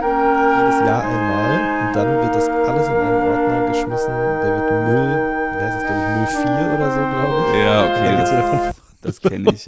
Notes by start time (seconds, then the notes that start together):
0.00 A#3 C#4 A#4 G5
0.97 G#3 D#4 C5 G#5
1.93 A#3 A#4 F5
2.96 D4
3.89 D#3 D#4 G5
5.82 D#4
6.33 D4
6.79 C4 C5
7.28 A#3
7.76 G#3 F4 F5